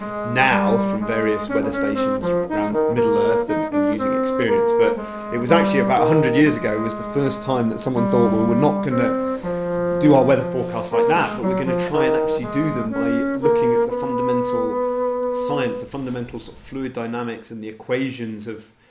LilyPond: \new Staff \with { instrumentName = "bassoon" } { \time 4/4 \tempo 4 = 121 gis4 g4 gis4 cis'16 cis16 cis'8 | c'8 f8 dis'8 dis8 ais4 dis'8 d'8 | c'4 ais4 gis4 g4 | dis4 gis2. |
g2 c'4 f4~ | f2 ais8 gis8 fis8 f8 | dis4 gis4 cis'4 ais4 | b1 | }